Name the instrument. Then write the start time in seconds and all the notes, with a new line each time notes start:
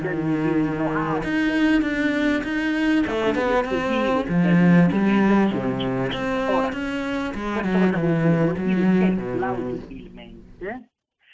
cello
0.00 D#3
1.23 D#4
1.81 D4
2.43 D#4
3.07 A3
3.35 B3
3.64 C4
4.29 F3
4.91 G3
5.50 C3
6.12 C4
6.72 C#4
7.34 G#3
7.64 F#3
7.93 E3
8.57 F#3
9.17 B2